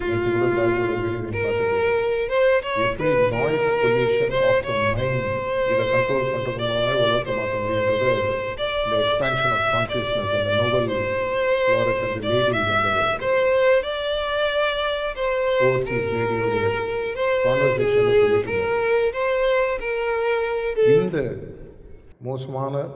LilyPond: \new Staff \with { instrumentName = "violin" } { \time 4/4 \tempo 4 = 91 f'2 ais'4. c''8 | cis''8 b'8 ais'4. c''8 cis''8 c''8~ | c''2 d''4 c''4~ | c''4 d''4 e''4 d''4~ |
d''8 c''2 d''8 e''4 | c''4 d''2 c''4 | ais'2 c''4 gis'4 | ais'4 c''4 ais'4. a'8 | }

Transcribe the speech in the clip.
நேற்று கூட தாஜியோட வீடியோ நீங்கள் பார்த்துருப்பீங்க. எப்படி noise pollution of the mind இதை கண்ட்ரோல் பண்ணுறது மூலமாக உலகத்தை மாற்ற முடியுன்றது இந்த எக்ஸ்பேன்ஷன் ஆஃப் கான்ஷியஸ்னஸ் அந்த நோபல் லாரட் அந்த லேடி அந்த ஓவர்சீஸ் லேடியோடைய கான்வர்சேஷனில் சொல்லிகிட்டு இருந்தார். இந்த மோசமான